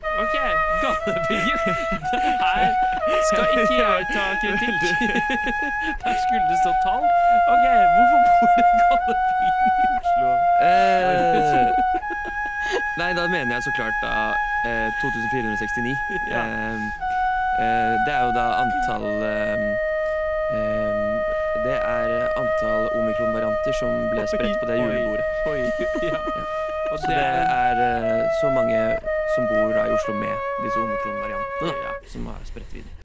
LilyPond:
\new Staff \with { instrumentName = "flute" } { \time 4/4 \tempo 4 = 60 dis''4 e''4 fis''4 dis''4 | gis''2 fis''4 f''4~ | f''4 fis''4 f''4 fis''4 | gis''1~ |
gis''4 fis''2 dis''4~ | dis''1~ | dis''2. fis''4 | e''4 dis''4 cis''2 | }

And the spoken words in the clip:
OK, Galdhøpiggen. Her skal ikke jeg ta kritikk. Der skulle det stå tall. OK, hvorfor bor det Galdhøpiggen i Oslo? Eh, nei, da mener jeg så klart da eh, 2469. Ja. Eh, eh, det er jo da antall eh, Det er antall omikron-varianter som ble spredt på det oi, julebordet. ja. ja. Og Så det er eh, så mange som bor da i Oslo med disse omikron-variantene, Ja. som har spredt videre.